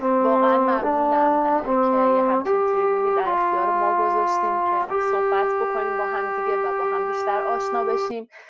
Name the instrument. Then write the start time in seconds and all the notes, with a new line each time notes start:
trombone
0.00 C4
0.82 D4
1.65 C4
2.44 G4
3.25 F4
4.89 G4